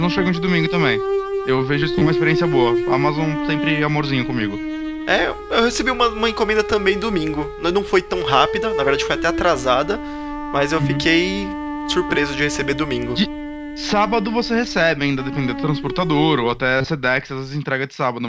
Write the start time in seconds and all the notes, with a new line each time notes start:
0.00 D4
0.32 G4
1.73 F4
3.14 D4
3.86 D#4
5.28 G#4
8.10 A4
9.13 E4
9.51 D4
15.16 C#4
15.83 F#4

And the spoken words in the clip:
não chegam de domingo também. Eu vejo isso como uma experiência boa. A Amazon sempre amorzinho comigo. É, eu recebi uma, uma encomenda também domingo. Não foi tão rápida, na verdade foi até atrasada, mas eu uhum. fiquei surpreso de receber domingo. De... Sábado você recebe, ainda dependendo do transportador, ou até Sedex, às vezes entrega de sábado,